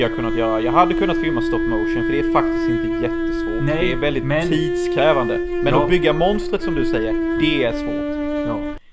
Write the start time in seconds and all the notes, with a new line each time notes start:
0.00 E4
4.39 F4
6.60 E4
7.67 D4